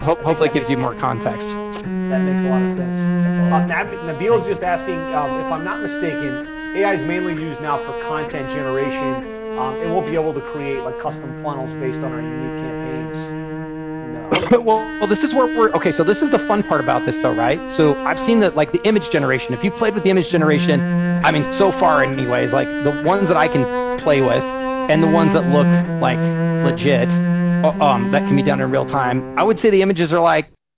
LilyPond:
\new Staff \with { instrumentName = "cello" } { \time 4/4 \tempo 4 = 65 ais4 gis4 fis4 f4 | ais4 c'4 d'4 dis'4 | ais4 c'4 a4 ais4 | dis1 |
dis'4 d'4 dis'4 c'4 | ais2 f4 c'4 | d'4 b4 c'4 g8 f8 | e4 f4 g4 c4 | }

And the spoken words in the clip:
That's, ho- hopefully, it gives you more context. That makes a lot of sense. That's awesome. Uh, Nabil is just asking um, if I'm not mistaken, AI is mainly used now for content generation um, it won't be able to create like custom funnels based on our unique campaigns. No. well, this is where we're okay. So this is the fun part about this, though, right? So I've seen that like the image generation. If you played with the image generation, I mean, so far, anyways, like the ones that I can play with and the ones that look like legit, uh, um, that can be done in real time. I would say the images are like,